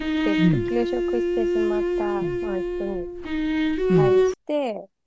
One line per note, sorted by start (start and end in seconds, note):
0.00 0.53 D#4
0.53 3.23 F4
3.24 3.77 D#4
3.77 4.31 F#4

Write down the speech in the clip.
て、うん。休職してしまった、うん。まあ、人にうん。対して、